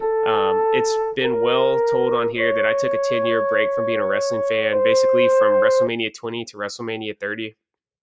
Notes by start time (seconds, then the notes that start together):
0.00 A4
1.21 A#4
2.36 C#5
4.71 C5